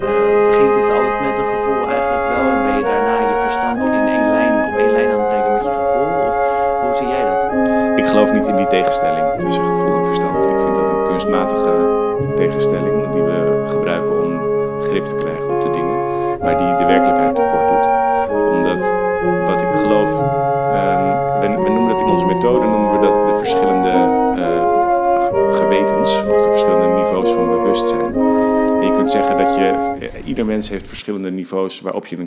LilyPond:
<<
  \new Staff \with { instrumentName = "flute" } { \time 4/4 \tempo 4 = 64 dis''2 f''4 fis''4 | gis''4. fis''8 f''4. fis''8 | gis''4 f''4 cis''4 dis''4~ | dis''4 cis''2.~ |
cis''4. f''4 g''4 gis''8~ | gis''4. f''4. ais''4 | gis''4 fis''4 f''4 dis''4~ | dis''4 cis''4 dis''4 f''4 | }
  \new Staff \with { instrumentName = "horn" } { \time 4/4 c''2 cis''2 | dis''4 c''4 cis''2 | dis''4 cis''4 gis'4 ais'4 | gis'1~ |
gis'4. cis''2~ cis''8 | c''8 cis''2.~ cis''8 | c''4 ais'4 gis'8 cis''4. | c''4 ais'4 gis'2 | }
  \new Staff \with { instrumentName = "saxophone" } { \time 4/4 gis'2. ais'4 | dis'4 gis'2.~ | gis'2 cis'2 | c'4 gis2.~ |
gis8 f'4 gis'4 ais'4 dis'8 | gis'2. fis'4 | dis'4 cis'8 dis'8 f'4 ais'4 | gis'4 f'4 dis'4 cis'4 | }
  \new Staff \with { instrumentName = "tuba" } { \time 4/4 gis2 cis'8 c'8 ais4 | c'4 gis4 cis'2 | c'4 cis'4 f4 g4 | gis4 cis2.~ |
cis4. cis'8 c'8 ais4 gis8 | fis8 f8 dis8 cis4. fis8 f8 | fis8 gis8 ais8 c'8 cis'4 g4 | gis4 ais4 c'4 cis'4 | }
>>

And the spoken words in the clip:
Eh, begint het altijd met een gevoel eigenlijk wel... en ben je daarna je verstand in één lijn, op één lijn aan het brengen met je gevoel? Of hoe zie jij dat? Ik geloof niet in die tegenstelling tussen gevoel en verstand. Ik vind dat een kunstmatige tegenstelling die we gebruiken om grip te krijgen op de dingen, maar die de werkelijkheid tekort doet. Omdat wat ik geloof, ehm, we, noemen dat in onze methode, noemen we dat de verschillende eh, ge- gewetens of de verschillende niveaus van bewustzijn. En je kunt zeggen dat je, eh, ieder mens heeft verschillende niveaus waarop je een